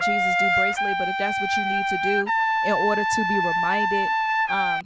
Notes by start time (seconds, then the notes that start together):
0.00 F5
0.76 G5
2.26 A5
4.47 G5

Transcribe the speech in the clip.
Jesus do bracelet, but if that's what you need to do in order to be reminded, um,